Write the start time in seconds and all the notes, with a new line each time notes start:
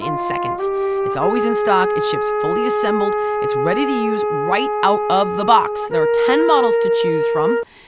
0.00 F4
0.58 G4
1.20 G#4
5.90 A#4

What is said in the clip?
in seconds. It's always in stock, it ships fully assembled, it's ready to use right out of the box. There are 10 models to choose from.